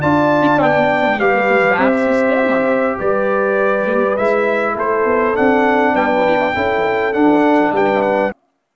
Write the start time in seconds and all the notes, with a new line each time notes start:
0.00 D4 F4 D5 A5
0.59 B3 D4 G5
1.18 G3 G4 B4 F5
1.77 C4 C5 E5
2.98 G3 B4 D5
4.16 G#3 E4 E5
4.74 A3 A4 C5
5.04 B3
5.35 C4 D4 F#5
5.94 B3 B4 G5
6.54 C#4 E4 A4
7.13 D4 F#5
7.72 G3 B4 G5
8.02 F#5